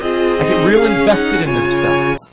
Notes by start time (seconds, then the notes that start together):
0.00 C4 F4 G#4 D#5
0.40 D#4
0.71 C#4 F5
1.10 D#4 F#5
1.44 C#3 F4 C#5 G#5